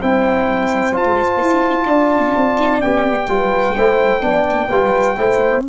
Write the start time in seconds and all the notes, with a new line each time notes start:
0.00 C4 E4 C5 G5
0.92 F4 A5
1.40 E4
1.86 D4 D5
2.36 C4
2.81 B3 G4 G5
3.27 G3 F4 B4
3.74 A3 E4 C5
4.20 B3 D4 D5
4.68 G3 F4 B4
5.16 A3 E4 C5